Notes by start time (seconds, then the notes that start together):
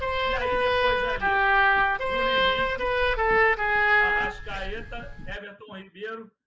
0.00 C5
0.39 B4
1.20 G4
1.99 C5
2.79 B4
3.17 A4
3.57 G#4